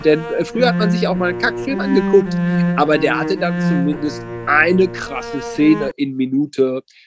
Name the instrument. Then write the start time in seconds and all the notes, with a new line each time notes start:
cello
0.00 A#3
0.57 F3
1.14 A#2
1.68 G3
2.25 F3
2.81 D#3
3.36 F3
3.95 A#2
5.03 A#3
5.59 G#3